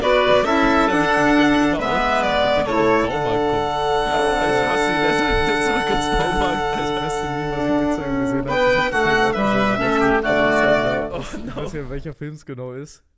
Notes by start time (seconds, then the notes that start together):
0.00 B3 F#4 B4 D5
0.43 C#4 E4 A4 E5
0.89 D4 F#5
1.77 G#3 B3 B4 E5
2.22 D5
2.65 A3 E4 A4 C#5
3.08 D3 D4 F#5
7.54 D4
7.98 C#4
8.46 B3 B4 G5
8.91 A3 F#4 F#5
9.32 G3 B4 E5
9.76 A3 C#4 A4
10.00 G4
10.21 D3 A3 F#4 D5